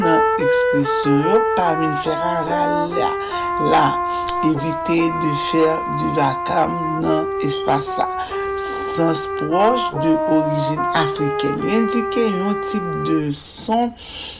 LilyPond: \new Staff \with { instrumentName = "trombone" } { \time 4/4 \tempo 4 = 145 a'4 b'4 a'8 gis'8 a'4 | fis'4 e'4 d'4 g'4 | f'2. e'4 | f'1~ |
f'4 g'2 fis'4 | g'2. f'4 | dis'2 f'8 g'8 gis'4 | g'1 | }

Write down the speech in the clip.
nan ekspresyon yo parmin fe rara la. La, evite de fer du vakam nan espasa. Sans proche de orijin Afriken. Li indike yon tip de son